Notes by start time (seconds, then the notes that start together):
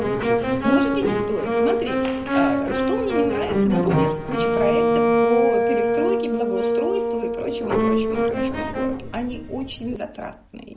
0.00 G#3
0.22 A#3
0.42 C4
0.61 C#4
1.05 G#3
1.44 A#3
1.86 C4
2.26 C#4
2.70 C4
3.09 A#3
3.29 G#3
3.52 G3
3.71 F3
3.92 D#3
4.31 A#3
7.73 A3
8.14 A#3
8.32 C4
8.54 D#4
8.73 C4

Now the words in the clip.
помещать, а на самом может и не стоит. Смотри, а, что мне не нравится, например, в куче проектов по перестройке, благоустройству и прочему, прочему, прочему городу. Они очень затратные.